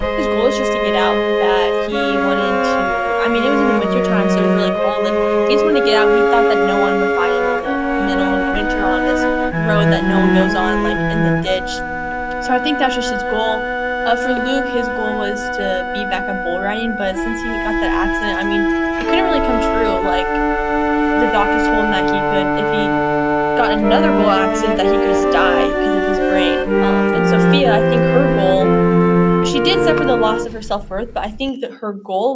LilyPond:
<<
  \new Staff \with { instrumentName = "clarinet" } { \time 4/4 \tempo 4 = 63 dis''2 f''2 | dis''2 f''2 | fis''2 gis''2 | fis''1~ |
fis''2 gis''2 | e''4 fis''2.~ | fis''4 e''4 d''4. c''8 | ais'4 c''4 a'4 ais'4 | }
  \new Staff \with { instrumentName = "saxophone" } { \time 4/4 c''2 cis''2~ | cis''4 c''4 cis''2~ | cis''4 b'2.~ | b'1~ |
b'1 | a'1~ | a'4 ais'8 a'8 g'4 fis'4 | g'2 f'2 | }
  \new Staff \with { instrumentName = "viola" } { \time 4/4 gis'2. ais'4~ | ais'4 gis'2. | cis'4 dis'4 e'2 | dis'1~ |
dis'2 e'2~ | e'4 d'2.~ | d'1~ | d'4 c'2 ais4 | }
  \new Staff \with { instrumentName = "cello" } { \time 4/4 gis2 cis'8 c'8 ais8 gis8 | fis4 gis4 cis'4. b8 | ais4 b4 e8 fis8 gis8 e8 | b1~ |
b2 e'2 | cis'4 d'2 d4~ | d4 g8 a8 ais8 c'8 d'4 | g8 f8 e4 f4 d4 | }
>>